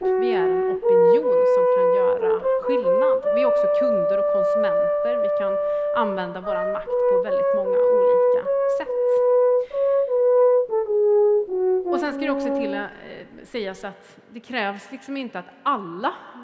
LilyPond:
\new Staff \with { instrumentName = "horn" } { \time 4/4 \tempo 4 = 149 fis'2 ais'4 b'4~ | b'4. a'8 c''8 b'8 c''4 | d''1~ | d''1 |
dis''4 b'4 cis''4 b'4~ | b'4 cis''4 b'2 | cis''4 b'4. a'8 gis'4~ | gis'8 fis'4 f'8 cis'2 | }